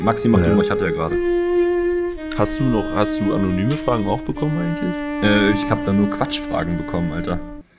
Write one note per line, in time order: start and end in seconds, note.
0.00 1.08 G#4
1.08 2.16 F4
2.16 4.34 D#4
4.34 7.61 D4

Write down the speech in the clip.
Maxi, mach Ja. du mal, ich hatte ja gerade. Hast du noch, hast du anonyme Fragen auch bekommen eigentlich? Äh, ich habe da nur Quatschfragen bekommen, Alter.